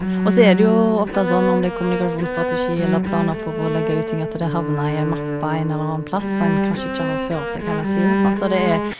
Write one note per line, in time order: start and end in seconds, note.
0.00 1.07 F#3
1.13 1.63 B3
1.63 2.18 A#3
2.21 2.76 B3
2.77 3.04 F#3
3.06 3.32 G3
3.32 4.41 A3
4.41 6.19 D3
6.19 6.74 G3
6.76 7.31 C4
7.32 7.59 A#3
7.60 7.83 G#3
7.83 8.36 G3
8.36 8.91 G#3